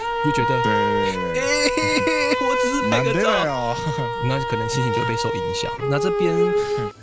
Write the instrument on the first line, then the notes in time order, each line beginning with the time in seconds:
violin
0.00 A#4
1.14 B4
3.48 A#4
5.79 G#4